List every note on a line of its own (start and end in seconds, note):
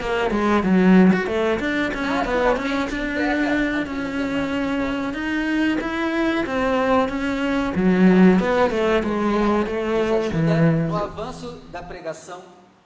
0.00 0.30 A#3
0.30 0.63 G#3
0.63 1.11 F#3
1.12 1.26 F#4
1.26 1.59 A3
1.59 1.91 D4
1.94 2.24 C#4
2.24 2.56 B3
2.56 2.88 C#4
2.90 3.86 D4
3.86 5.13 C#4
5.13 5.77 D#4
5.80 6.45 E4
6.45 7.08 C4
7.08 7.73 C#4
7.75 8.39 F#3
8.39 8.70 B3
8.70 9.02 A3
9.03 9.66 G#3
9.66 10.30 A3
10.32 10.97 E3